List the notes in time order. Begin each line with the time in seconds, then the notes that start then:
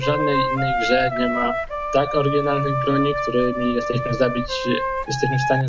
0.01 C5
0.56 F5
1.10 E5
1.69 D5
4.48 C5
5.05 G#5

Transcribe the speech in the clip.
żadnej innej grze nie ma tak oryginalnych broni, którymi jesteśmy zabić, jesteśmy w stanie